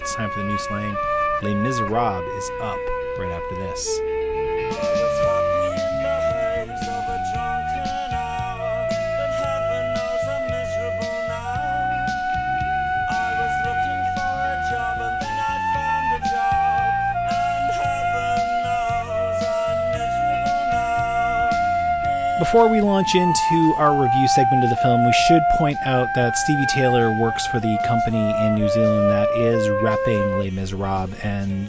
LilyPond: \new Staff \with { instrumentName = "flute" } { \time 4/4 \tempo 4 = 63 cis''4 d''8 cis''8 b'2 | a'4 d''4 e''4 fis''4~ | fis''4 e''2. | fis''1 |
a''4 g''4 f''2 | e''4 f''2. | a''4 g''4 f''4 g''4~ | g''4 f''8 e''8 d''4 c''4 | }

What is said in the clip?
It's time for the new slang. Les Miserables is up right after this. I was happy in the haze of a drunken hour, but heaven was looking for a job and then I found a job, and heaven knows I'm miserable now. Before we launch into our review segment of the film, we should point out that Stevee Taylor works for the company in New Zealand that is repping Les Miserables, and